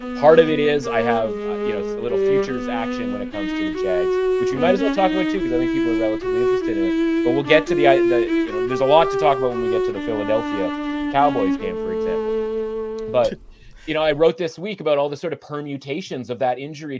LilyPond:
\new Staff \with { instrumentName = "viola" } { \time 4/4 \tempo 4 = 145 b2 ais4 gis4~ | gis4 g4 b2 | dis'4 fis'2 b8 cis'8 | dis'4 e'2 fis'4 |
e'2 d'8 f'4. | e'8 fis'8 g'2 fis'4 | d'2. cis'4 | a1 | }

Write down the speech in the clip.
Part of it is I have uh, you know a little futures action when it comes to the Jags, which we might as well talk about too because I think people are relatively interested in it. But we'll get to the i- the you know there's a lot to talk about when we get to the Philadelphia Cowboys game, for example. But you know, I wrote this week about all the sort of permutations of that injury